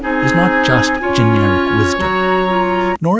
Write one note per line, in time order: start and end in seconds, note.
0.00 1.01 C4
0.00 0.98 D#4
0.00 1.00 G#4
0.00 1.99 G#5
0.99 1.98 C#4
0.99 1.98 F4
0.99 2.96 C#5
1.98 2.96 F#3
1.98 2.47 F#4
1.98 2.96 A#5
2.48 2.96 F4